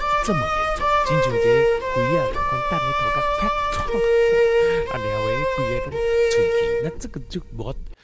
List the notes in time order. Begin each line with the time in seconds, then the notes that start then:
0.00 D5
0.27 D#5
0.79 D5
1.05 C5
1.30 A#4
1.80 C5
2.34 D5
3.87 A#4
4.86 C5
5.91 A#4